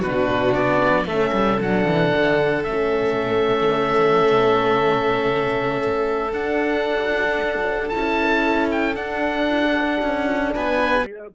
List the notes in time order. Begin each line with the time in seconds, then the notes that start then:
0.00 B2 D4 F#4 B4
0.54 B3 D5
1.05 A3 C#4 A4 E5
1.32 G3
1.59 F#3 D4 F#5
1.85 E3
2.15 D3
2.63 A3 C#4 E5
6.31 D4 F#5
7.88 E4 A5
7.95 C#4
8.71 G5
8.95 D4 F#5
10.02 C#4
10.54 B3 B4 G#5